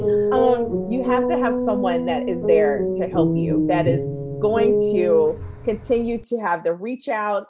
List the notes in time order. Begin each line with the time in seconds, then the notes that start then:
0.00 G#3
0.35 A#3
0.70 F#3
1.04 B3
2.42 G#3
2.76 F#3
3.14 E3
3.46 D#3
3.86 C#3
4.53 G#3